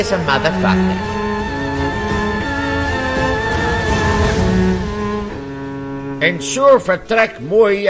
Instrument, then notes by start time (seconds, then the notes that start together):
cello
0.00 A#3
0.25 G#3
0.48 F#3
0.98 G#3
1.47 C#3
1.92 G#3
2.42 C#4
2.89 C4
3.38 A#3
3.85 G#3
4.36 F#3
4.80 G#3
5.34 C#3